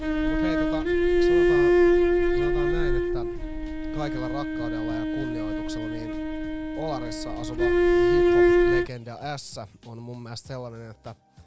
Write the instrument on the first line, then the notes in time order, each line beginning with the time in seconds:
viola
0.00 D#4
0.84 F4
3.37 D#4
7.58 F4